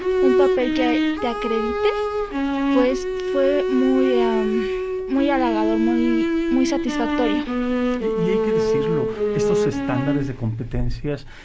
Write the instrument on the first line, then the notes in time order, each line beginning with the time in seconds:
viola
0.00 F#4
0.60 D#4
1.16 G#4
2.31 C#4
2.86 F#4
5.17 E4
6.86 D4
7.46 B3
8.00 A3
9.16 G#3
9.71 C#4